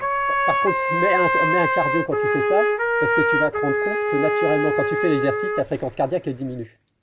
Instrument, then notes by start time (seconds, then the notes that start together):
trumpet
0.00 C#5
0.67 C5
2.11 G#4
2.78 A#4
3.54 G#4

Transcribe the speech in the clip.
par contre, mets un, mets un cardio quand tu fais ça, parce que tu vas te rendre compte que naturellement, quand tu fais l'exercice, ta fréquence cardiaque elle diminue.